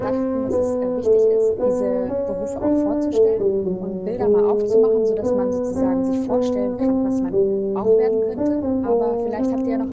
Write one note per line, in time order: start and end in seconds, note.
0.00 0.51 C4
0.51 1.03 B3
1.03 1.56 A3
1.59 2.08 B3
2.08 2.60 C#4
2.61 3.12 D4
3.12 3.38 A3
3.39 3.64 G3
3.64 4.16 F#3
4.19 4.69 G#3
4.69 5.21 A3
5.22 5.74 B3
5.75 6.27 C4
6.28 6.78 B3
6.78 7.31 C4
7.31 7.83 G3
7.83 8.35 A3
8.37 8.62 D4
8.62 8.85 C4
8.85 9.37 A#3
9.37 9.89 C4